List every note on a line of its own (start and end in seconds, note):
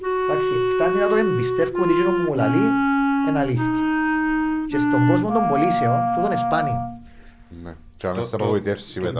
0.00 1.71 F#4
1.71 2.30 F4
2.34 3.51 C#4
3.54 4.68 D#4
4.68 5.25 D4
5.25 7.01 A#3